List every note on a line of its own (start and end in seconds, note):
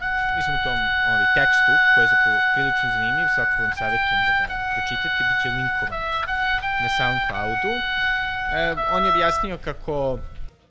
0.00 3.75 F#5
3.76 4.47 G5
4.49 5.90 F#5
5.90 6.26 E5
6.27 6.61 F#5
6.61 7.33 G5
7.33 8.76 F#5
8.76 9.47 E5